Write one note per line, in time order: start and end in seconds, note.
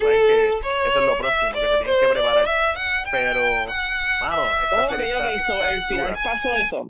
0.00 0.61 A4
0.62 1.22 C#5
1.22 1.53 E5
1.54 1.84 D5
1.85 2.15 C5
2.15 2.45 D5
2.45 2.75 E5
2.75 3.05 F#5
3.05 3.66 G5
3.68 4.29 F#5
4.31 4.88 E5
4.88 6.11 F#5
6.14 6.72 G#5